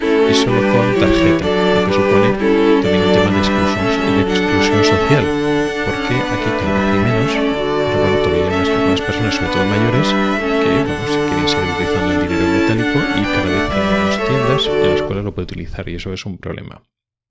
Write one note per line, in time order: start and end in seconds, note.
0.00 0.46 A3
0.00 0.47 C#4
0.00 0.23 E4
0.00 0.47 A4
0.23 0.46 F#4
0.46 0.93 G3
0.46 0.94 D4
0.46 1.40 G4
0.46 0.94 B4
0.94 1.18 F#3
0.94 1.40 E4
0.94 1.41 C#5
1.19 1.41 E3
1.40 1.88 F#3
1.40 2.35 D4
1.40 1.87 A4
1.40 1.88 D5
1.87 2.82 G3
1.87 2.34 G4
1.87 2.35 B4
2.39 2.85 C#4
2.39 2.82 E4
2.39 2.83 A4
2.82 3.29 F#3
2.82 3.78 D4
2.82 3.30 A4
2.82 3.30 D5
3.29 3.75 G3
3.29 3.76 B4
3.29 4.25 E5
3.75 3.99 A3
3.75 4.25 C#4
3.75 6.11 A4
4.02 4.23 G3
4.23 4.46 F#3
4.23 4.96 D4
4.23 4.70 F#5
4.52 4.71 G3
4.70 5.18 A3
4.70 5.18 E5
4.98 5.21 C#4
5.20 5.67 D3
5.20 7.08 D4
5.20 6.61 F#5
5.67 5.90 D4
5.91 6.14 C#4
6.11 6.38 B3
6.11 7.05 B4
6.38 6.62 A3
6.62 7.08 G3
6.62 7.33 E5
7.08 7.51 A3
7.08 7.56 C#4
7.08 9.45 A4
7.33 8.49 D5
7.51 8.46 D3
7.51 8.51 F#4
8.49 8.96 A3
8.49 8.98 C#4
8.49 8.97 E5
8.96 9.20 D4
8.96 10.41 D4
8.96 9.91 F#5
9.22 9.44 C#4
9.44 9.68 B3
9.44 10.39 B4
9.69 9.92 A3
9.91 10.37 G3
9.91 10.85 E5
10.37 10.84 A3
10.37 10.86 C#4
10.37 13.22 A4
10.85 11.81 D3
10.85 12.28 D4
10.85 12.26 F#5
11.82 12.27 D4
12.27 12.74 C#4
12.27 12.75 E4
12.27 12.76 A5
12.76 13.70 D4
12.76 12.97 D4
12.76 13.23 F#5
12.97 13.21 C#4
13.22 13.46 B3
13.22 14.17 D5
13.22 13.46 G5
13.46 13.70 A3
13.46 13.69 F#5
13.69 14.18 G3
13.69 14.17 B4
13.69 14.64 E5
14.18 14.65 A3
14.18 14.40 A4
14.18 14.62 C#5
14.40 14.64 G4
14.62 15.13 D3
14.62 15.15 F#4
14.62 15.09 A4
14.62 15.12 D5